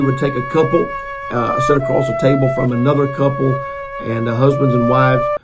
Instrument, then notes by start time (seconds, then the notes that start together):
flute
0.00 C#5
1.33 D5
1.79 E5
2.70 C#5
4.49 D5